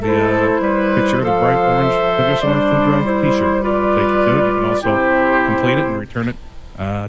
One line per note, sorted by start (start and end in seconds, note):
0.00 0.59 A3
0.00 1.21 E4
0.00 0.60 A4
0.00 1.25 C5
0.59 1.20 G3
0.59 1.22 B4
1.20 2.40 F3
1.20 2.41 A4
1.20 3.62 C5
1.20 1.81 F5
1.81 2.41 E5
2.41 4.82 G3
2.41 3.03 D4
2.41 3.01 D5
3.04 3.62 E4
3.04 3.62 C5
3.62 4.82 F4
3.62 4.80 B4
3.62 4.83 D5
4.80 6.03 C3
4.80 6.02 E4
4.80 6.00 G4
4.80 6.04 C5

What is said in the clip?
the uh, picture of the bright orange WSOY Food Drive T-shirt, and it'll take you to it. You can also complete it and return it uh,